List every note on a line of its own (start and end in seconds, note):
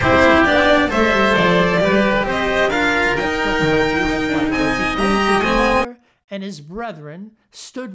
0.00 0.45 C4
0.00 0.45 E4
0.00 0.89 G4
0.00 0.43 C5
0.44 0.90 B3
0.44 0.88 D4
0.44 0.89 D5
0.88 1.11 A3
0.88 1.78 A4
0.88 1.79 C5
0.88 1.35 E5
1.11 1.34 G3
1.35 1.80 F3
1.35 2.25 D5
1.80 2.23 G3
1.80 2.71 G4
1.80 2.26 B4
2.23 2.67 C4
2.23 2.69 C5
2.30 2.69 D#5
2.67 3.12 D4
2.67 3.18 F4
2.67 4.50 A#4
2.67 3.14 F5
3.16 3.61 D#4
3.16 4.97 D#4
3.16 4.51 G5
3.61 4.06 D#3
4.08 4.28 D#4
4.28 4.49 D4
4.49 4.94 C4
4.49 5.85 D#5
4.49 4.96 G#5
4.94 5.38 G3
4.94 5.42 G4
4.94 5.40 A#5
5.38 5.84 A3
5.38 5.85 C4
5.38 5.85 G#5